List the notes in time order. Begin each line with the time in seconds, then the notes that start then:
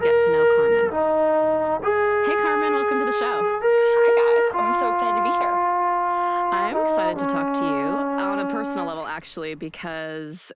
0.00 A#4
0.90 D#4
1.83 G#4
3.61 A#4
4.53 F4
6.72 D#4
7.14 C#4